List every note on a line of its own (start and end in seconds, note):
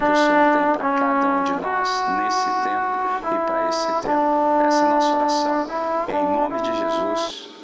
0.00 0.79 D4
0.81 1.62 C#4
1.62 3.22 F#4
3.22 4.03 E4
4.06 5.68 D4
5.68 6.08 E4
6.11 6.49 D4
6.49 7.30 E4